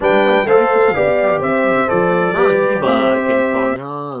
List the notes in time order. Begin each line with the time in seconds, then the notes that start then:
0.00 G3 D4 B4 G5
0.45 A3 A4 C5 F5
0.94 B3 G4 D5
1.40 C4 C5 E5
1.87 F3 A4 D5
2.35 G3 G4 B4
2.82 C4 C5 E5